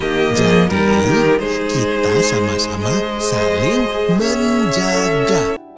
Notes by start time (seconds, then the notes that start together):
0.00 D#3 A#3 G4 D#5
0.35 F3 G#4
0.67 G3 D#4 A#4
1.03 D#3 G4
1.39 G#3 G#4 C5
2.80 G#4 C5 D#5
4.19 C#4 C#5 E5
4.91 A4